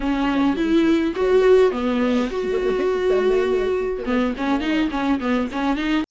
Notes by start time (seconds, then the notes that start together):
0.00 C#4
0.56 E4
1.15 F#4
1.72 B3
2.30 F#4
4.05 B3
4.37 C#4
4.60 D#4
4.90 C#4
5.20 B3
5.51 C#4
5.76 D#4